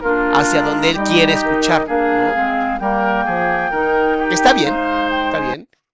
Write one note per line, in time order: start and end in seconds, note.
0.00 0.48 A#3
0.00 0.95 D4
0.00 0.93 F4
0.00 0.92 A#4
0.49 0.94 G#3
0.93 1.40 G3
0.93 1.86 D#4
0.93 1.85 G4
0.93 1.87 D#5
1.42 1.88 D#3
1.86 2.34 A#3
1.86 2.32 D4
1.86 2.79 G#4
1.86 2.79 F5
2.33 2.79 G#3
2.33 2.79 C4
2.79 3.26 G3
2.79 3.72 A#3
2.79 3.24 A#4
2.79 4.63 G5
3.24 3.71 F3
3.24 3.70 G#4
3.70 4.63 D#3
3.70 5.54 D#4
3.70 4.16 A#4
4.18 4.64 G4
4.63 5.54 G#3
4.63 5.54 C5
4.63 5.09 F5
5.10 5.33 G5
5.35 5.54 G#5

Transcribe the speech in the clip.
hacia donde él quiere escuchar, ¿no? Está bien, está bien,